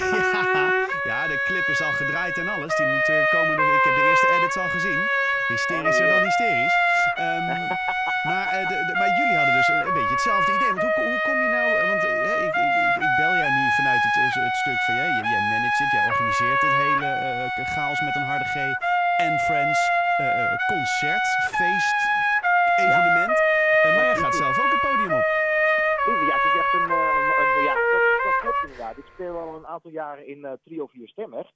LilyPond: \new Staff \with { instrumentName = "trumpet" } { \time 4/4 \tempo 4 = 67 fis'4 cis''2 dis''4 | c''4 cis''4. dis''8 f''4 | fis''2 f''4 cis''4 | dis''2 f''8 fis''8 gis''4 |
fis''4 gis''4 cis''4 fis''4~ | fis''4 f''2 fis''4 | gis''4 f''4 dis''4 cis''4 | dis''4 cis''4 c''4 ais'8 c''16 cis''16 | }